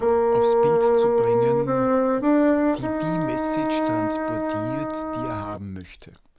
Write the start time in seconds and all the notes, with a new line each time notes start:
0.00 A#3
1.65 C4
2.21 D4
2.81 D#4